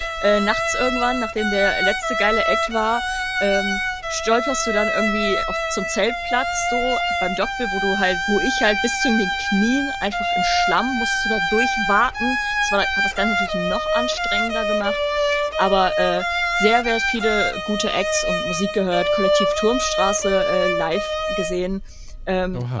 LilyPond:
\new Staff \with { instrumentName = "violin" } { \time 4/4 \tempo 4 = 89 e''2 fis''4 e''4 | fis''2 e''2~ | e''4 f''2 g''4~ | g''2. f''4 |
g''2 gis''4 g''8 f''8 | dis''4 f''8 dis''8 d''4 dis''4 | f''4 g''8 f''8 dis''2 | d''4 dis''4 d''4 dis''4 | }